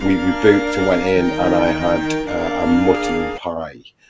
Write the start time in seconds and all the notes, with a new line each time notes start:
0.00 A#3 D4 A#4 F5
1.13 D#3 D#4 G5
2.24 A#3 D4 F5
2.81 G#4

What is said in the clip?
We, we booked and went in, and I had uh, a mutton pie,